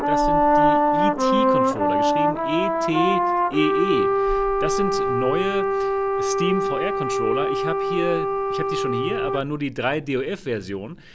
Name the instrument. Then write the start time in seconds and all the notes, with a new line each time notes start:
trombone
0.00 D4
1.16 C4
1.75 D4
2.34 E4
2.93 F4
3.52 G4